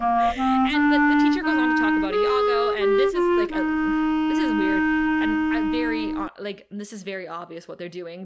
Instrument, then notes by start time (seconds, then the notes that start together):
clarinet
0.00 A#3
0.36 C4
0.70 D4
1.40 D#4
2.09 G#4
2.77 G4
3.12 F4
3.49 D#4